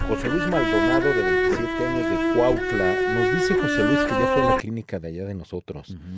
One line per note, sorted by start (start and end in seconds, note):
0.00 0.26 C#4
0.27 0.52 D4
0.52 1.00 E4
1.00 1.52 F#4
1.55 2.57 E4
2.57 3.58 F#4
3.58 4.08 D4
4.08 4.59 C4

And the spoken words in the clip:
José Luis Maldonado, de 27 años de Cuautla, nos dice José Luis que ya fue a la clínica de allá de nosotros,